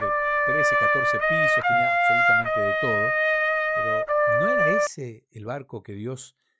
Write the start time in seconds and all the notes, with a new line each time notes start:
0.00 D5
1.19 D#5
1.63 F5
2.44 D#5
4.07 D5